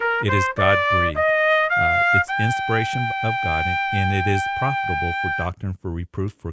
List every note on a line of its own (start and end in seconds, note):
0.00 0.27 A#4
0.28 0.56 C5
0.57 1.13 D5
1.15 1.69 D#5
1.69 2.26 F5
2.27 5.49 G5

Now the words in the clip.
it is God breathed. Uh, it's inspiration of God, and, and it is profitable for doctrine, for reproof, for